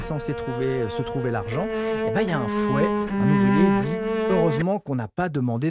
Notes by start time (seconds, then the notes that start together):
0.00 A#3
1.50 A3
2.30 G#3
3.09 G3
3.83 A3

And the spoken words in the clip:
censé trouver, se trouver l'argent, eh ben, il y a un fouet, un ouvrier dit Heureusement qu'on n'a pas demandé